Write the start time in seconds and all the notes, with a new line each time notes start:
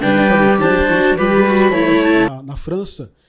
0.00 G3 D4 B4 G5
0.29 G4
0.59 D4 C5 A5
0.89 F#4
1.16 G3 G4 B4 B5
1.46 F#4
1.70 A3 E4 C#5
2.03 A5